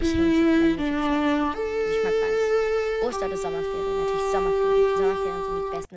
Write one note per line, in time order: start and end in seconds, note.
0.01 0.78 E4
0.78 1.54 D4
1.54 3.10 A4
3.11 5.84 G4